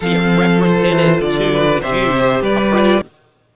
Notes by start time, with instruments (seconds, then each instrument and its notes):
0.00 cello F3, viola C4, violin A4 F5
0.61 viola F4, violin C5
0.89 cello E3
1.20 cello D3, violin D5
1.52 violin B4
1.81 cello C3, viola G4, violin C5 E5
2.41 cello G3, violin B4 D5
2.71 viola F4